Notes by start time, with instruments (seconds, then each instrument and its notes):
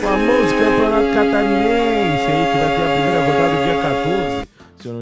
0.00 cello C4, viola D#4, violin G#4 G#5
0.90 viola C#4, cello C#4, violin F5
1.77 viola G#4, violin C#5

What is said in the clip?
Famoso campeonato catarinense aí, que vai ter a primeira rodada dia 14, se eu não